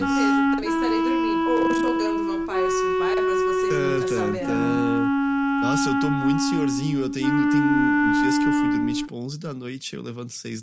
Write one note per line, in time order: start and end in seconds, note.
0.00 0.60 C#4
0.62 2.49 E4
2.49 4.37 F#4
4.39 7.18 C#4
7.18 9.06 D4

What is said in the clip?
Com certeza, também estarei dormindo. Ou jogando Vampire Survivors, vocês nunca tá, saberão. Nossa, eu tô muito senhorzinho. Eu tenho tem dias que eu fui dormir tipo 11 da noite, eu levanto 6